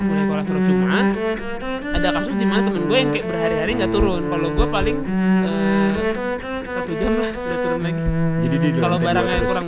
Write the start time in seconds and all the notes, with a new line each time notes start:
0.00 G3
0.46 F#3
0.91 G3
1.14 A3
1.38 A#3
1.60 C4
1.82 D4
2.30 G3
2.74 D3
3.21 A3
3.67 A2
4.11 D3
5.07 F#3
5.49 G3
5.94 A3
6.15 B3
6.41 C4
6.65 B3
6.88 A3
7.34 B3
7.80 E3
9.14 B3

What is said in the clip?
mulai kolesterol cuma ada kasus di mana temen gue yang kayak berhari-hari nggak turun. Kalau gue paling eh, satu jam lah udah turun lagi. Jadi di Kalau barangnya terus. kurang